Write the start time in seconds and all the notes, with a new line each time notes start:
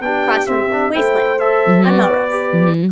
0.00 B3 D4 G4 G5
0.46 C4 E5
0.72 D4
0.92 A3 E4 C5 G5
1.39 A4 E5
1.84 B3 F#4 B4 D5
2.30 G4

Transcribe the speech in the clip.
across from Wasteland Mm-hmm. on Melrose mm-hmm.